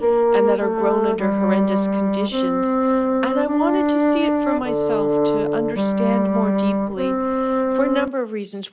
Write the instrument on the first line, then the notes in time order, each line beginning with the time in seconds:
bassoon
0.00 A#3
0.59 A3
1.17 G3
2.30 C4
3.46 D4
4.63 D3
5.74 G3
6.95 C4